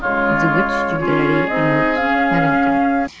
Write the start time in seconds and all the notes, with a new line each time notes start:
0.00 C#3 G#3 F4 C#5
0.98 C#4 F4 G#4
1.47 C4 D#4 D#5
1.96 C#4 F5
2.12 C#4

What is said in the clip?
يتزوج يجيب دراري يموت. هذا ما كان.